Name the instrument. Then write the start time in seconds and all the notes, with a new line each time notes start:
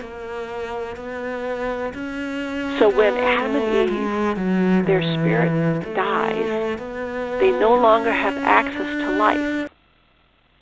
cello
0.00 A#3
0.96 B3
1.94 C#4
2.91 B3
3.39 A3
3.89 G#3
4.36 F#3
4.84 E3
5.84 A3
6.78 B3
7.77 C#4
8.72 D4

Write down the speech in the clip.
So when Adam and Eve, their spirit dies, they no longer have access to life.